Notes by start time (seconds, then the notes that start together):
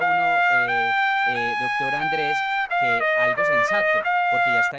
0.00 F5
0.67 G5
1.35 G#5
2.00 G5
2.70 F5
3.00 D#5
3.36 D5
3.67 D#5
4.04 F5